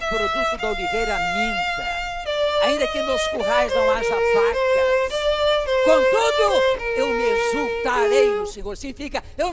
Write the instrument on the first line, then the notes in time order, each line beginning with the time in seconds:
violin
0.00 E5
0.58 F5
2.25 D5
2.79 D#5
3.39 D5
3.68 C5
3.98 A#4
4.53 C5
5.09 D5
5.66 C5
6.20 D5
6.48 C5
6.78 A#4
7.93 G#4